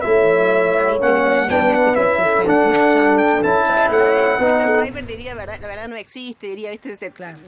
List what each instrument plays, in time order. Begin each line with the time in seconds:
0.00 tuba A3, trombone E4, horn C#5, trumpet E5
0.99 tuba A#3, trombone C#4, trumpet F#5
1.48 tuba B3, trombone D4, horn B4, trumpet G5
1.73 trumpet F#5
1.95 tuba C#4, trombone E4, trumpet E5
2.22 horn A4
2.46 tuba D4, trombone D4, trumpet F#5
3.17 trumpet G5
3.43 tuba C#4, trombone E4, trumpet A5
3.66 horn E5
3.89 tuba A3, horn C#5, trumpet F#5
4.38 tuba B3, trombone D#4, horn B4
4.65 horn A4